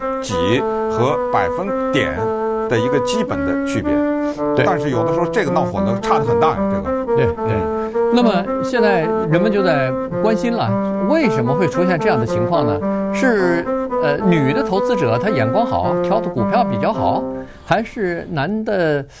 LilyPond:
\new Staff \with { instrumentName = "bassoon" } { \time 4/4 \tempo 4 = 110 c'8 b8 a4 b4 c'4 | a4 b4 cis'4 d'4 | d4 e4 f8 g8 a8 ais8 | g8 c'8 ais8 a4 ais8 g8 c'8 |
ais8 a8 f8 c'4 f4 g8~ | g8 a8 b8 c'8 a8 f8 d8 g8~ | g8 c8 c'8 b8 a4 b4 | c'4 f4 g4 c4 | }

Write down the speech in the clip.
几和百分点的一个基本的区别。对。但是有的时候这个闹火了，差的很大呀，这个。对对。那么现在人们就在关心了，为什么会出现这样的情况呢？是呃，女的投资者她眼光好，挑的股票比较好，还是男的